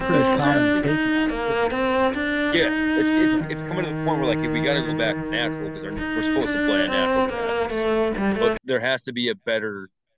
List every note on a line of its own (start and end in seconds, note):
0.00 0.40 C4
0.40 0.83 D4
0.86 1.29 D#4
1.29 1.70 A#3
1.70 2.13 C4
2.14 2.57 D4
2.58 3.40 D#4
3.40 5.97 D#3
5.98 6.41 D#4
6.44 6.87 D4
6.87 7.29 C4
7.29 7.69 A#3
7.69 8.12 A3
8.17 8.35 G3
8.35 8.56 A3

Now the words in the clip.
a pretty common athletes. take now too. Yeah, it's it's yeah. it's coming to the point where like we got to go back to natural because we're supposed to play on natural grass, but there has to be a better